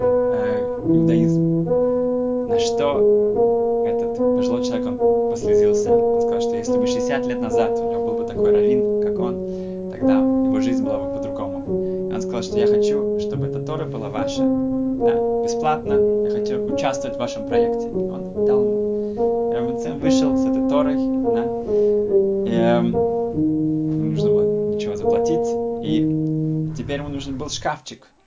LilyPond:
\new Staff \with { instrumentName = "tuba" } { \time 4/4 \tempo 4 = 72 b4 e4 b4 ais8 gis8 | ais4 b4 ais8 gis8 ais4 | b4 ais4 gis4 fis4 | c'4 cis'4 fis4 gis4 |
cis4 cis'16 c'8. ais4 gis4 | cis'4 ais8 fis8 gis4 ais4 | c'4. ais8 gis8 g8 f8 ais8 | dis4 gis4 ais4 dis4 | }